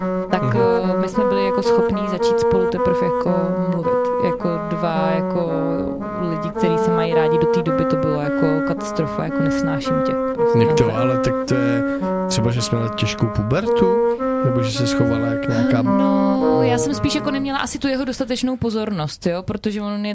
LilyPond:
\new Staff \with { instrumentName = "bassoon" } { \time 4/4 \tempo 4 = 110 fis8 gis8 ais8 fis8 b4 ais8 gis8 | ais4 b4 fis4 b4 | gis4 fis4 cis4 gis4 | a4 ais4 c'4 cis'4 |
gis4 cis'4 c'4 ais4 | c'4 cis'4 fis4 gis4~ | gis4 ais4 c'4 cis'4~ | cis'4 g4 dis4 gis4 | }